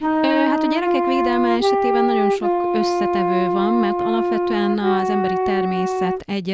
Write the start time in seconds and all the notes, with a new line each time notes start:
0.00 D#4
0.81 F4
1.59 G4
2.37 F4
4.78 F#4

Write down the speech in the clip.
Hát a gyerekek védelme esetében nagyon sok összetevő van, mert alapvetően az emberi természet egy